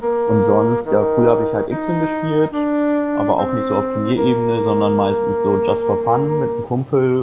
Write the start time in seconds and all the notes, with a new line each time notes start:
0.00 A#3
0.84 D#3
1.69 D#4
2.51 D4
3.36 C4
4.16 A#3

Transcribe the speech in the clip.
Und sonst, ja, früher habe ich halt X-Wing gespielt, aber auch nicht so auf Turnierebene, sondern meistens so just for fun mit einem Kumpel